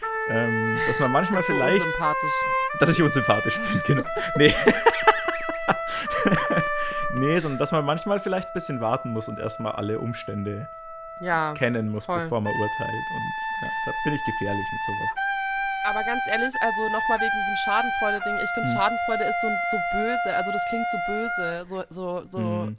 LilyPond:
\new Staff \with { instrumentName = "trumpet" } { \time 4/4 \tempo 4 = 89 a'2 b'4 c''4 | d''2 e''2~ | e''4 d''2 e''4~ | e''1~ |
e''2~ e''8 a''4.~ | a''2~ a''8 g''4.~ | g''8 a''4 g''4. f''4~ | f''1 | }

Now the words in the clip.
ähm, dass man manchmal das vielleicht. Dass ich unsympathisch bin, genau. Nee. nee, sondern dass man manchmal vielleicht ein bisschen warten muss und erstmal alle Umstände ja, kennen muss, voll. bevor man urteilt. Und ja, da bin ich gefährlich mit sowas. Aber ganz ehrlich, also nochmal wegen diesem Schadenfreude-Ding, ich finde, hm. Schadenfreude ist so, so böse, also das klingt so böse, so, so, so, hm.